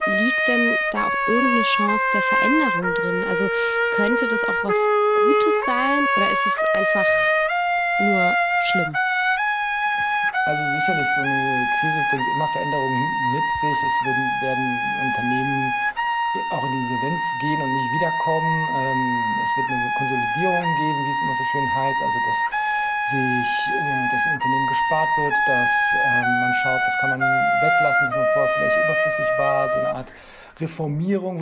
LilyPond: \new Staff \with { instrumentName = "trumpet" } { \time 4/4 \tempo 4 = 64 dis''4 cis''4 c''4 ais'4~ | ais'4 gis'4 cis''4 dis''4 | f''4. fis''8 gis''4 fis''4 | gis''4 ais''2 gis''4~ |
gis''4 ais''2.~ | ais''4 gis''4 ais''2 | gis''2 ais''4 gis''4 | fis''4 f''4 dis''2 | }